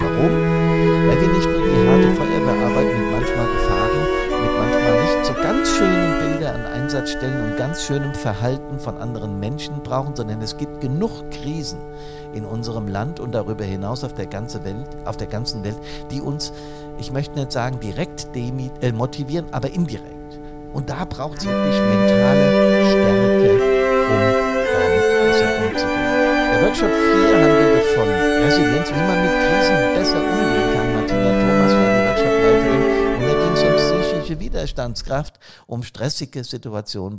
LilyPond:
<<
  \new Staff \with { instrumentName = "violin" } { \time 4/4 \tempo 4 = 56 b'2. cis''4 | d''4 e''4 fis''2~ | fis''1~ | fis''1~ |
fis''1 | d''2 e''4 fis''4 | g''4 e''4 fis''4 g''4 | fis''4 e''2 d''4 | }
  \new Staff \with { instrumentName = "violin" } { \time 4/4 gis'4. a'8 b'4 fis'4~ | fis'8 b'8 a'2.~ | a'1~ | a'1~ |
a'1 | b'2 c''2 | b'4 a'2 b'4 | fis'4 b'4 a'8 g'8 fis'4 | }
  \new Staff \with { instrumentName = "viola" } { \time 4/4 e'1 | d'4 e'4 d'2~ | d'1~ | d'1~ |
d'1~ | d'4 g'2 a'4 | d'4 e'4 d'2~ | d'2 cis'4 a4 | }
  \new Staff \with { instrumentName = "cello" } { \time 4/4 e4. fis8 gis4 ais4 | b4 cis'4 d'2 | d1~ | d1~ |
d1 | g2 c'4 b16 a8. | b4 cis'4 d'4 b4 | a4 g4 a4 d4 | }
>>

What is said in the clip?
Warum? Weil wir nicht nur die harte Feuerwehrarbeit mit manchmal Gefahren, mit manchmal nicht so ganz schönen Bilder an Einsatzstellen und ganz schönem Verhalten von anderen Menschen brauchen, sondern es gibt genug Krisen in unserem Land und darüber hinaus auf der ganzen Welt, auf der ganzen Welt, die uns, ich möchte nicht sagen direkt äh, motivieren, aber indirekt. Und da braucht es wirklich mentale Stärke, um damit besser umzugehen. Der Workshop 4 handelte von Resilienz, wie man mit Krisen besser umgehen kann. Martina Thomas war die Workshopleiterin und da ging es um psychische Widerstandskraft, um stressige Situationen